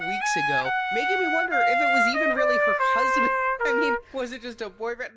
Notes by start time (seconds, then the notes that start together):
0.00 F#5
0.21 G#5
0.64 F#5
1.50 F5
2.14 D#5
2.36 D5
2.79 C5
3.59 A#4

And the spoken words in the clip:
weeks ago, making me wonder if it was even really her husband. I mean, was it just a boyfriend?